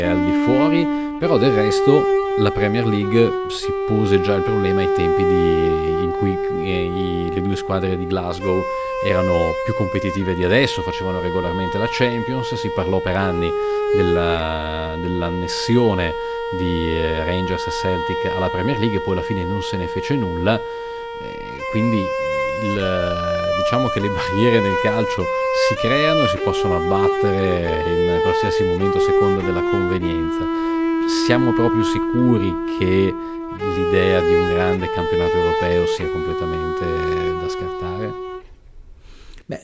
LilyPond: \new Staff \with { instrumentName = "violin" } { \time 4/4 \tempo 4 = 50 d'4 g'4. fis'8 g'4~ | g'2. c''4~ | c''8 ais'2~ ais'8 gis'4 | ais'1~ |
ais'2 c''4 d''4 | b'4 c''8 d''8 g'4 a'4 | g'8 f'8 e'2. | gis'4 a'4 fis'2 | }